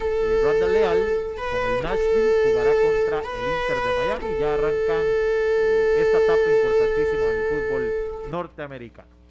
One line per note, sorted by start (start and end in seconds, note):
0.00 1.37 A4
1.37 1.84 B4
1.88 3.23 A4
3.23 4.17 B4
4.21 8.31 A4